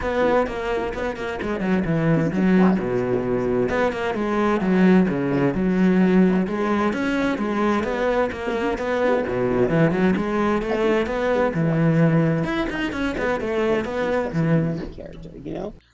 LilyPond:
\new Staff \with { instrumentName = "cello" } { \time 4/4 \tempo 4 = 130 b4 ais4 b8 ais8 gis8 fis8 | e4 fis4 b,2 | b8 ais8 gis4 fis4 cis4 | fis2 gis4 cis'4 |
gis4 b4 ais4 b4 | b,4 e8 fis8 gis4 a4 | b4 e2 e'8 dis'8 | cis'8 b8 a4 b4 e4 | }